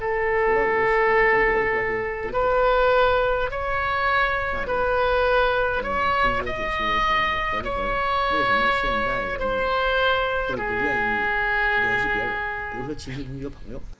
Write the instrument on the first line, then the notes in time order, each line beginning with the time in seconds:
oboe
0.00 A4
2.33 B4
3.50 C#5
4.67 B4
5.82 C#5
6.45 D#5
7.64 C#5
9.39 C5
10.57 G#4